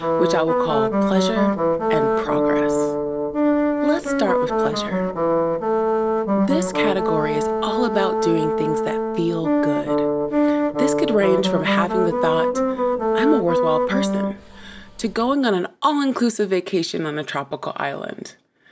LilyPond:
\new Staff \with { instrumentName = "bassoon" } { \time 4/4 \tempo 4 = 134 e4 b8 a8 g8 fis8 g8 e8 | a4 d2~ d8 d'8~ | d'4 cis'8 b8 a8 gis8 fis8 e8~ | e8 a4. g8 fis8 d8 a8~ |
a1~ | a4 d'4 d4 d'4 | d4 e8 fis8 g8 a8 b4 | c'8 b8 a4 b4 g4 | }